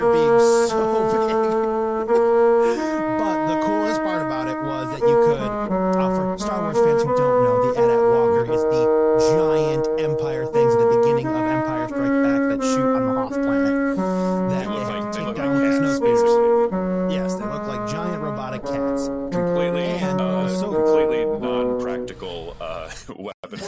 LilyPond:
\new Staff \with { instrumentName = "bassoon" } { \time 4/4 \tempo 4 = 87 ais4 a2 ais4 | dis'2.~ dis'16 ais8 gis16~ | gis16 fis4 gis8 ais8 b4 ais8.~ | ais16 dis2. ais8.~ |
ais16 dis'4 cis'4 c'4 cis'8.~ | cis'16 fis4 gis4 cis'4 ais8.~ | ais16 fis4 gis4.~ gis16 cis4 | f4 fis4 dis4 b,4 | }